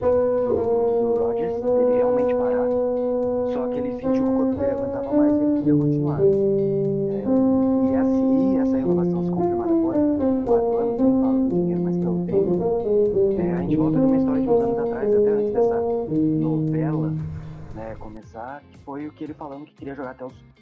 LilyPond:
\new Staff \with { instrumentName = "tuba" } { \time 4/4 \tempo 4 = 112 b4 ais2 b4~ | b2.~ b8 c'8~ | c'8 cis'4 d'4 d4 g8~ | g4. c'2~ c'8~ |
c'8 f4 f'8 e'8 d'8 c'8 ais8~ | ais8 c'4 f4. g16 f16 ais8 | gis8 g8 f8 dis8 c'4 ais4 | gis4 ais4 dis2 | }